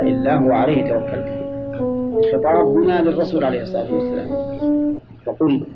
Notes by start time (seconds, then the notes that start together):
0.00 C4
0.73 C#4
1.78 B3
2.12 A3
2.50 G#3
2.86 F#3
3.88 B3
4.28 C#4
4.59 D4